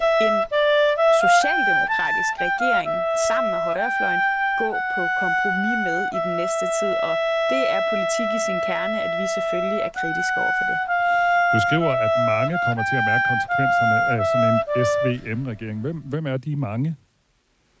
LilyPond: \new Staff \with { instrumentName = "clarinet" } { \time 4/4 \tempo 4 = 127 e''4 d''4 e''8 f''8 g''4 | a''4 g''8 f''8 e''2 | g''2 fis''2~ | fis''4 e''2.~ |
e''1~ | e''4 fis''2 f''4~ | f''4 e''4. f''8 g''4~ | g''8 f''4. e''4 d''4 | }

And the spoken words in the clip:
en socialdemokratisk regering sammen med højrefløjen gå på kompromis med i den næste tid, og det er politik i sin kerne, at vi selvfølgelig er kritiske over for det. Du skriver, at mange kommer til at mærke konsekvenserne af sådan en SVM-regering. Hvem, hvem er de mange?